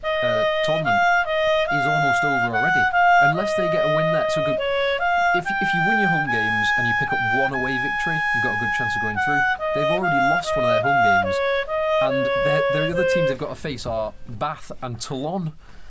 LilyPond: \new Staff \with { instrumentName = "clarinet" } { \time 4/4 \tempo 4 = 144 dis''2 f''4 dis''4 | f''2 fis''4 f''4 | dis''2. cis''4 | f''4 g''2 gis''4~ |
gis''4 g''4 gis''2~ | gis''2 fis''4 dis''4 | f''4 dis''4 f''4 cis''4 | dis''4 cis''2 c''4 | }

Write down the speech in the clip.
uh, tournament is almost over already, unless they get a win there. So good. If if you win your home games and you pick up one away victory, you've got a good chance of going through. They've already lost one of their home games, and their their other teams they've got to face are Bath and Toulon.